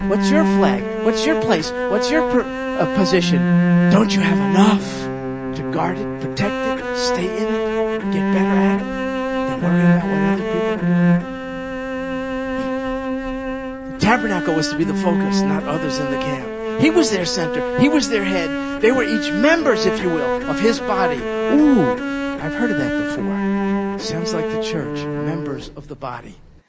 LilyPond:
\new Staff \with { instrumentName = "cello" } { \time 4/4 \tempo 4 = 75 g4 a4 b4 c'4 | f4 g4 c2 | c'8 b8 a4 g4 c'4 | f8 g8 a8 f8 c'2~ |
c'4. d'4 g4 c'8~ | c'8 a4 b4 cis'4 d'8~ | d'8 a8 b8 cis'8 b8 a8 b8 cis'8 | d'4 g4 a4 d4 | }